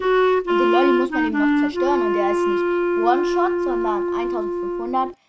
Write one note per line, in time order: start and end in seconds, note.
0.00 0.42 F#4
0.44 1.09 F4
1.09 1.30 D#4
1.30 1.72 D4
1.72 5.14 F4